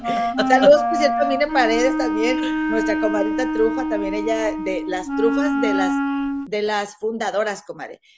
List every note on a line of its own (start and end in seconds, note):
0.00 0.33 A#3
0.33 0.69 C4
0.71 1.43 A#3
1.45 5.04 D#4
5.04 6.47 C#4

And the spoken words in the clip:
Saludos, por cierto, a Mine Paredes también, nuestra comadita trufa, también ella de las trufas de las de las fundadoras, comadre.